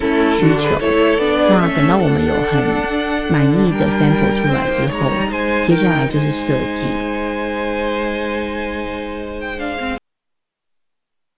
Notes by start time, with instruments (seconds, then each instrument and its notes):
0.00 cello A3, viola C#4, violin E4 A4
0.38 cello D3, viola D4, violin F#4
0.62 violin G#4 B4
0.78 cello A3, viola E4, violin A4 C#5
1.18 cello B3, viola D4, violin D5
1.42 violin G#4
1.59 cello A3, viola C#4, violin A4 E5
1.98 viola D4, cello D4, violin F#5
3.29 cello D3
3.70 cello G3, violin A#4 G5
4.47 cello C4, viola D#4, violin C5
4.69 cello A#3
4.87 cello G#3, violin C#5 A#5
5.11 cello G3
5.30 cello G#3, violin C5 G#5
5.68 cello D#3, violin A#4 G5
6.11 cello G#3, violin C5 G#5
9.40 violin G5
9.58 viola D4, violin F5
9.79 viola C4